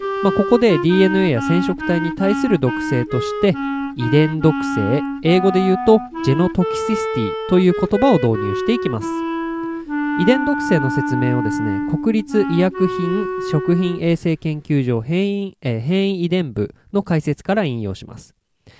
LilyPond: \new Staff \with { instrumentName = "clarinet" } { \time 4/4 \tempo 4 = 137 g'4. f'8 dis'4 cis'4 | dis'4 cis'4 dis'4 gis'4 | cis'4 dis'4 cis'2 | b2 e'4 a'4~ |
a'4. gis'8 b'4 fis'4~ | fis'8 e'2 d'4.~ | d'1 | cis'4 fis'2. | }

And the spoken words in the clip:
まあ、ここで DNA や染色体に対する毒性として 遺伝毒性英語で言うとジェノトキシスティという言葉を導入していきます。遺伝毒性の説明をですね国立医薬品食品衛生研究所変異,、えー、変異遺伝部の解説から引用します。